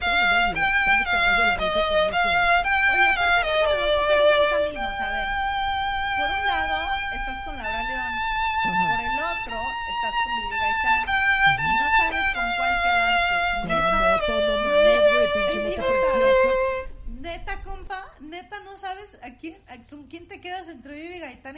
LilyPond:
\new Staff \with { instrumentName = "violin" } { \time 4/4 \tempo 4 = 114 f''4 g''4 f''4 dis''4 | f''4 g''4 f''8 dis''8 d''4~ | d''4 g''2.~ | g''2~ g''8 a''4.~ |
a''2 ais''2 | a''4 g''4 a''4 g''8 f''8~ | f''2 e''4 d''4~ | d''2 c''2 | }